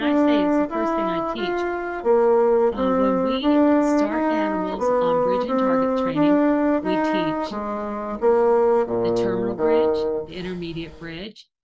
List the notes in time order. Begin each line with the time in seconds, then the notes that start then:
0.00 D4
0.69 E4
1.36 F4
2.03 A#3
2.76 C4
3.41 D4
4.09 D#4
4.78 B3
5.46 C4
6.14 D4
6.82 D#4
7.50 G#3
8.20 A#3
8.86 A#2
9.56 D#3